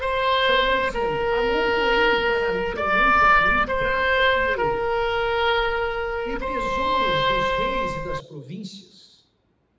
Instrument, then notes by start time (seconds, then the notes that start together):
oboe
0.00 C5
0.93 A#4
2.76 D5
3.67 C5
4.57 A#4
6.40 C5